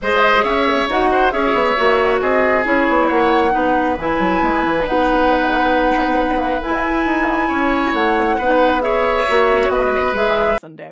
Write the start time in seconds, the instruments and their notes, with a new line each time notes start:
0.02 bassoon G#3, clarinet G#4, oboe C5, flute D#5
0.43 bassoon C#4, oboe C#5, flute E5
0.88 bassoon D#4, clarinet F#4, flute F#5
1.11 oboe C5
1.30 bassoon C#4, clarinet G#4, oboe C#5, flute E5
1.53 bassoon B3
1.76 bassoon A#3, clarinet F#4
2.20 bassoon C4, oboe G#4, flute D#5
2.63 bassoon C#4, clarinet E4, flute C#5
2.89 bassoon B3
3.07 bassoon A#3, oboe C#5, flute F#5
3.51 bassoon B3, clarinet D#4, oboe B4
3.97 bassoon E3, clarinet E4, flute G#5
4.19 bassoon F#3
4.42 bassoon G#3
4.64 bassoon E3
4.84 bassoon B3, clarinet D#4, flute F#5
6.61 bassoon E4, clarinet E4, flute G#5
7.05 bassoon D#4
7.48 bassoon C#4, oboe C#5
7.93 bassoon A3, flute F#5
8.37 bassoon B3, clarinet D#4, oboe B4
8.80 clarinet G#4, oboe C#5, flute E5
9.28 bassoon A#3, clarinet F#4
9.68 bassoon B3, oboe B4, flute D#5
10.13 bassoon G#3, clarinet G#4, flute E5